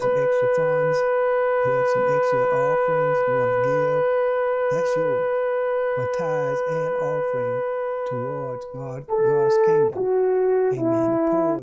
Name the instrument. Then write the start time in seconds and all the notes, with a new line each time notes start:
horn
0.00 B4
9.08 A4
9.95 F#4
10.77 E4